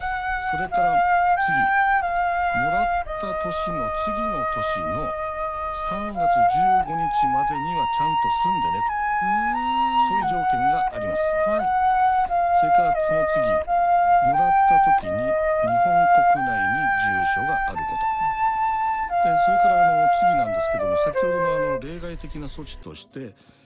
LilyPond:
\new Staff \with { instrumentName = "flute" } { \time 4/4 \tempo 4 = 88 fis''4 f''4 g''4 f''4~ | f''8 dis''2.~ dis''8~ | dis''4 f''8 fis''8 gis''4 ais''4~ | ais''4 gis''4 ais''4 fis''4 |
dis''4 fis''4 f''4 dis''4 | f''4 g''4 dis''4 f''4 | g''2 a''2 | f''2 e''8 d''8 c''4 | }